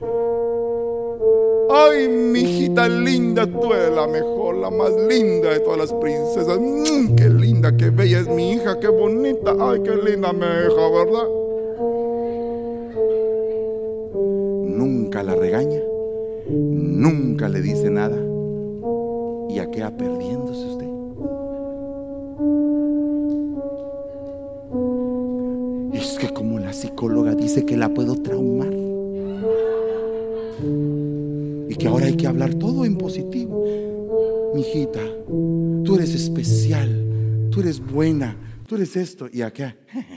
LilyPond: \new Staff \with { instrumentName = "tuba" } { \time 4/4 \tempo 4 = 51 ais4 a4 f4 ais4 | a4 ais4 ais,4 ais8 a8 | g4 a4 ais4 a4 | g4 a4 d4 gis4 |
ais4 b4 cis'4 d'4 | cis'4 b4 cis'4 d'4 | g4 a4 d4 e4 | fis8 gis8 a4 e4 a,4 | }